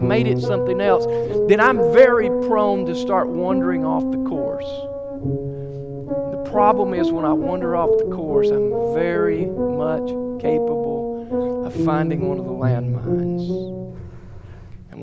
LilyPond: \new Staff \with { instrumentName = "tuba" } { \time 4/4 \tempo 4 = 138 b,4 b4 ais4 gis4 | ais4 b2. | c'2 cis'2 | cis2 cis'4 b4 |
e'8 dis'8 cis'8 b8 a8 fis8 gis4 | ais4 gis8 fis8 b2 | ais2 b4 e4 | fis4 b,4 f4 fis4 | }